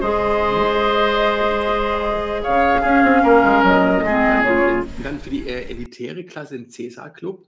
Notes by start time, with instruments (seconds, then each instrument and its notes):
0.00 bassoon G#3, clarinet G#4, oboe C5, flute D#5
2.42 bassoon C#3, oboe C#5, flute F5
2.81 bassoon C#4, clarinet C#4, oboe G#4
3.03 bassoon C4
3.23 bassoon A#3, oboe A#4
3.43 bassoon G#3
3.63 bassoon F#3, flute D#5
4.02 bassoon G#3, clarinet C4, oboe G#4
4.42 bassoon C#3, clarinet F4, flute C#5